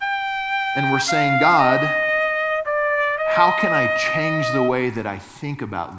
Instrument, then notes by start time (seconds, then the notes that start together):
trumpet
0.00 G5
1.06 F5
1.58 D#5
2.65 D5
3.17 D#5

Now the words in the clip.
And we're saying, God, how can I change the way that I think about